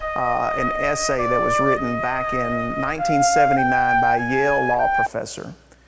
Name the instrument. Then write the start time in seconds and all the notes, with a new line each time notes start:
flute
0.00 D#5
1.17 D5
1.76 D#5
2.98 F5
3.56 G5
4.16 G#5
4.78 G5